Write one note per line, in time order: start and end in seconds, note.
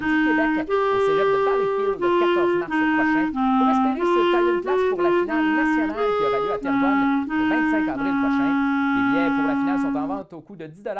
0.00 0.64 D#4
0.67 1.98 G4
1.98 2.64 F4
2.67 3.32 D#4
3.32 3.96 C4
3.96 4.62 F4
4.62 4.95 F#4
4.95 5.26 F4
5.26 5.92 D#4
5.94 6.60 G#4
6.60 7.26 C#4
7.26 7.92 D#4
7.93 10.22 C#4